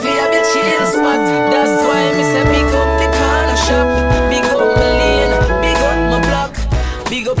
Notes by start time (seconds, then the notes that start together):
0.00 C#4 E4 A4 E5
0.91 D4 F#5
1.83 E5
2.72 C#4 E4 A5
3.65 B3 B4 G#5
4.56 A3 D#4 F#5
4.99 G#3
5.47 F#3 E4 G#5
5.92 E3